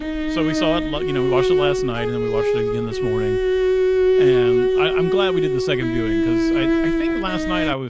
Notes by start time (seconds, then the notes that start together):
0.00 D#4
0.95 F#4
1.95 G#4
2.90 F#4
5.80 E4
7.26 D#4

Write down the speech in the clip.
so we saw it you know, we watched it last night and then we watched it again this morning. And I, I'm glad we did the second viewing because I, I think last night I